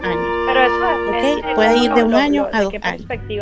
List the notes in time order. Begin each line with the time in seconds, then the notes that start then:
0.00 A#3 F4 D5 A#5
1.40 D#3 D#4 A#4 G5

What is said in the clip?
años. Pero eso es, puede ir de un año a dos años.